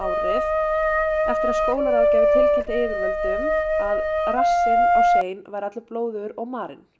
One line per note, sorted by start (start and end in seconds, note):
0.00 1.74 D#5
1.75 2.62 D5
2.66 4.36 D#5
4.36 5.21 F5